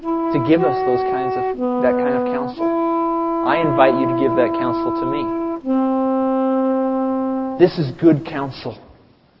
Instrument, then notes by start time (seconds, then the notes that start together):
saxophone
0.00 E4
0.52 F#4
1.53 B3
2.53 E4
5.60 C4